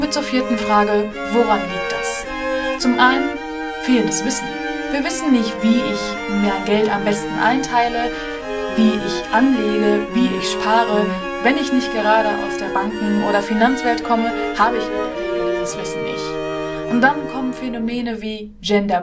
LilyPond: <<
  \new Staff \with { instrumentName = "violin" } { \time 4/4 \tempo 4 = 107 dis''2 f''4 g''4 | gis''4 f''4 g''2~ | g''2 f''2 | g''2. gis''4~ |
gis''2 ais''2 | gis''2. ais''4 | fis''4 f''4 dis''4 d''4 | dis''1 | }
  \new Staff \with { instrumentName = "violin" } { \time 4/4 c''2 cis''2 | c''4 ais'2.~ | ais'4 c''2 ais'4~ | ais'2 dis''2~ |
dis''4 cis''2.~ | cis''2~ cis''8 b'8 ais'4~ | ais'4. gis'8 fis'8 gis'8 ais'4~ | ais'1 | }
  \new Staff \with { instrumentName = "viola" } { \time 4/4 gis'2. ais'4 | dis'4 f'4 dis'2~ | dis'2. d'4 | dis'2 ais'4 gis'8 fis'8 |
f'8 dis'8 f'4 fis'2 | f'1 | dis'4 d'4 dis'4 f'4 | g'1 | }
  \new Staff \with { instrumentName = "cello" } { \time 4/4 gis2 cis'4 ais4 | c'4 d'4 dis'2 | d'4 c'8 ais8 gis4 ais4 | dis2 dis'8 d'8 c'4 |
b8 c'8 cis'4 fis8 gis8 ais8 fis8 | cis'2. d'4 | dis'4 ais4 b4 ais4 | dis1 | }
>>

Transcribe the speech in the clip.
wir zur vierten Frage, woran liegt das? Zum einen fehlendes Wissen. Wir wissen nicht, wie ich mein Geld am besten einteile, wie ich anlege, wie ich spare. Wenn ich nicht gerade aus der Banken- oder Finanzwelt komme, habe ich in der Regel dieses Wissen nicht. Und dann kommen Phänomene wie Gender